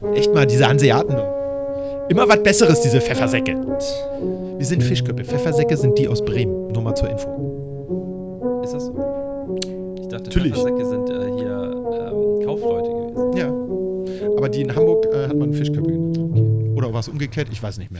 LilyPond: \new Staff \with { instrumentName = "tuba" } { \time 4/4 \tempo 4 = 114 gis2 cis'2 | gis4 ais4 c'4 cis'4 | fis4 b,4 b8 ais8 gis4 | fis4 cis'4 cis4 fis4 |
b4 cis'4 fis2 | b2~ b8 ais8 gis4 | ais4 b4 fis4 gis4 | a4 d4 e4 a,4 | }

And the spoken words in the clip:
Echt mal, diese Hanseaten doch. Immer was Besseres, diese Pfeffersäcke. Wir sind Fischköppe. Pfeffersäcke sind die aus Bremen. Nur mal zur Info. Ist das so? Ich dachte, Natürlich. Pfeffersäcke sind äh, hier ähm, Kaufleute gewesen. Ja. Aber die in Hamburg äh, hat man Fischköppe genannt. Okay. Oder war es umgekehrt? Ich weiß nicht mehr.